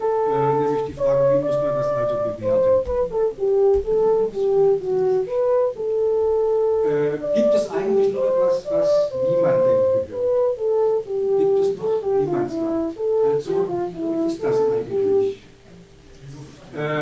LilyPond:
\new Staff \with { instrumentName = "horn" } { \time 4/4 \tempo 4 = 125 a'2 cis''4 d''4~ | d''4 c''4 b'8 a'8 g'4 | a'4 g'4 fis'4 b'4 | a'2. d''4 |
g'4 c''4 d''4 c''4~ | c''4 b'4 a'4 g'4~ | g'8 a'8 g'8 f'8 e'4 a'4 | g'8 f'8 e'4 a'4 g'4 | }